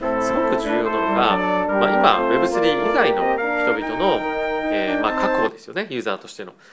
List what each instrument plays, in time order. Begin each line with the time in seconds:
0.00 bassoon A2, horn C4, flute E4, trumpet A4
0.39 bassoon A3
0.63 horn D4, trumpet B4
0.83 horn E4, flute A4, trumpet C5
1.06 bassoon G3
1.27 bassoon F#3, horn D4, trumpet D5
1.67 bassoon G3, flute G4, trumpet A#4
2.10 bassoon A3, horn C4, flute F4, trumpet C5
2.50 bassoon A#3, horn A#3, trumpet D5
2.76 horn A3
2.94 horn A#3, flute G4
3.17 horn C4, trumpet D#5
3.36 horn D4, flute A#4, trumpet F5
3.78 bassoon D#4, horn D#4, trumpet G5
4.19 bassoon D#3
4.62 bassoon D#4
4.86 bassoon D4
5.07 bassoon C4, flute C5, trumpet A5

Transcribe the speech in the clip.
すごく重要なのが、まあ、今 Web3 以外の人々の、えー、まあ確保ですよねユーザーとしての、